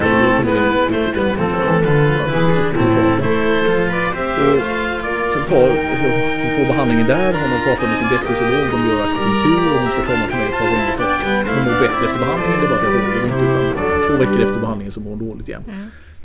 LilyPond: <<
  \new Staff \with { instrumentName = "oboe" } { \time 4/4 \tempo 4 = 131 a'4 b'4 c''8 b'8 a'4 | b'2 a'4 c''4~ | c''8 d''8 e''4 f''4 d''4 | g''2.~ g''8 gis''8 |
ais''4 gis''4 g''4 ais''4~ | ais''2 a''8 g''8 a''4 | g''4 f''4 e''4 d''4~ | d''4 c''4 d''4 b'4 | }
  \new Staff \with { instrumentName = "viola" } { \time 4/4 e'2. a'4~ | a'4 gis'4 e'4 a'4~ | a'8 b'8 c''2 ais'4~ | ais'1~ |
ais'4 dis''8 d''8 dis''2 | d''4. e''8 f''8 c''4. | d''8 b'8 c''8 d''4 c''4. | b'4 g'4 a'4 g'4 | }
  \new Staff \with { instrumentName = "cello" } { \time 4/4 c'4 b4 a8 b8 c'4 | f'4 e'8 d'8 c'4 e'4 | f'4 g'4 f'2 | dis'1 |
f'4 dis'8 f'8 g'4 dis'4 | ais'4 g'4 f'8 g'8 f'8 e'8 | d'8 b8 e'8 d'8 e'8 g'8 a'8 d'8 | g'8 f'8 e'4 d'2 | }
  \new Staff \with { instrumentName = "double bass" } { \time 4/4 a4 gis4 a8 g8 f8 e8 | d4 e4 a,4 a4 | f4 c'8 ais8 a4 ais4 | dis2. dis'4 |
d'4 c'4 ais4 gis4 | g4 ais8 c'8 d'8 e'8 f'4 | b8 g8 a8 b8 c'4 f4 | g4 c4 fis4 g4 | }
>>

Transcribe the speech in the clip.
Alltså du har förmodligen stuckit eller någonting så här, men bara så i förbifarten. Och sen tar, hon får behandlingen där, hon har pratat med sin bettfysiolog, de gör akupunktur och hon ska komma till mig ett par gånger för att hon mår bättre efter behandlingen. Det är bara att det håller inte utan två veckor efter behandlingen så mår hon dåligt igen. Mm.